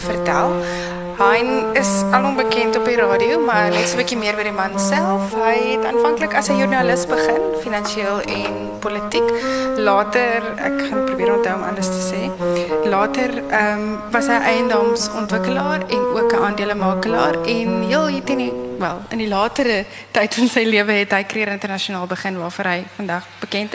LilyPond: \new Staff \with { instrumentName = "bassoon" } { \time 4/4 \tempo 4 = 102 f2 ais8 a8 g4 | a4 ais4 f4 gis4 | g4 a4 ais8 gis8 g8 f8 | dis4 gis4 gis,4 gis8 ais8 |
c'4 gis4 cis'8 c'8 ais8 gis8 | fis4 f8 dis8 cis4 gis4 | cis'8 b8 ais8 gis8 fis4 b8 ais8 | gis8 fis8 e4 fis4 b,4 | }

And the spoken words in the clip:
vertel. Hein is alom bekend op die radio, maar net so 'n bietjie meer oor die man self. Hy het aanvanklik as 'n joernalis begin, finansiëel en politiek. Later, ek gaan probeer onthou om alles te sê. Later um, was hy eiendomsontwikkelaar en ook 'n aandelemakelaar en heel hier teen wel in die latere tyd in sy lewe het hy Kreer Internasionaal begin waarvoor hy vandag bekend